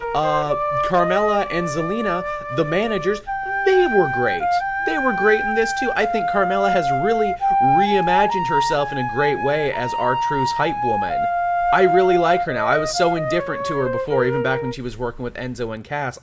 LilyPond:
\new Staff \with { instrumentName = "flute" } { \time 4/4 \tempo 4 = 130 ais'8 c''8 d''4 dis''4 d''4~ | d''2. g''4~ | g''4. f''8 g''2~ | g''4 f''2. |
g''4 gis''4 ais''4 gis''4~ | gis''4 ais''2 gis''4 | f''2. dis''4 | f''8 dis''8 cis''4 c''8 ais'4. | }